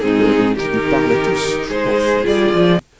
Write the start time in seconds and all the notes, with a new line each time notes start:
0.00 G#2 C4 D#4 G#4
0.55 D#3 D#4 G4 A#4
1.68 G#3 G#4 C5
2.22 G3 F4 D5
2.53 F3